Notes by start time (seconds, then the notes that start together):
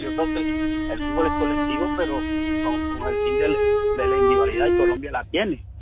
0.01 D#4
0.99 D4
1.99 D#4
3.01 G#4
3.98 G4
4.53 F4